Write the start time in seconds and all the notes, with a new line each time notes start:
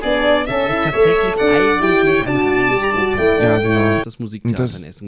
0.00 B3 D4 G#4 D5
0.46 C#4 A4 E5
0.68 E4
0.91 A3 A4 C#5
1.37 D4 D5 F#5
1.79 E4 G4 G5
2.05 C#5
2.25 D4 F#4 D5 A5
2.69 G3 G4
2.83 A#5
2.92 F#4 A5
3.17 A3 E4 G5
3.37 D4
3.63 E4 C#5